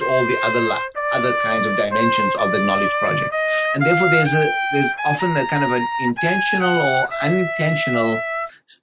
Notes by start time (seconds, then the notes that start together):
0.00 C5
0.95 D5
1.90 C5
2.37 D5
3.31 D#5
3.79 F5
4.25 G5
4.97 G#5
5.18 A#5
6.16 G#5
6.60 F#5
7.10 E5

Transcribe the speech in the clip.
all the other light, other kinds of dimensions of the knowledge project. And therefore there's a, there's often a kind of an intentional or unintentional